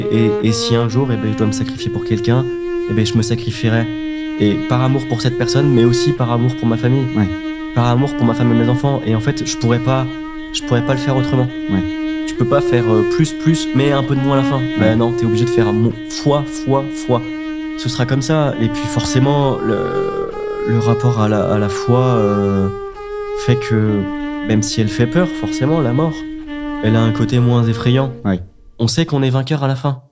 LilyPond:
\new Staff \with { instrumentName = "viola" } { \time 4/4 \tempo 4 = 68 gis8 ais8 c'4 f'2 | dis'2 f'4 dis'4~ | dis'4 d'4 dis'2 | d'4 dis'4 f'4 dis'4 |
cis'8 dis'8 f'4 dis'2~ | dis'4 d'4 g'4 gis'4 | g'2 gis'4 d'4 | dis'2 d'4 ais4 | }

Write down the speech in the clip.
Et, et si un jour, eh ben, je dois me sacrifier pour quelqu'un, eh ben, je me sacrifierais. Et par amour pour cette personne, mais aussi par amour pour ma famille. Ouais. Par amour pour ma femme et mes enfants. Et en fait, je pourrais pas, je pourrais pas le faire autrement. Ouais. Tu peux pas faire euh, plus, plus, mais un peu de moins à la fin. Ouais. Bah non, t'es obligé de faire un mot fois, fois, fois. Ce sera comme ça. Et puis forcément, le, le rapport à la, à la foi euh, fait que même si elle fait peur, forcément, la mort, elle a un côté moins effrayant. Ouais. On sait qu'on est vainqueur à la fin.